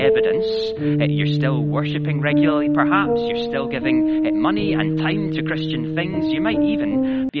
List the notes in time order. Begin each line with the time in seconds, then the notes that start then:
0.00 A3
0.77 D3
2.28 D4
3.04 A#3
3.80 D#4
4.58 D#3
6.12 D#4
6.53 D4
6.91 C4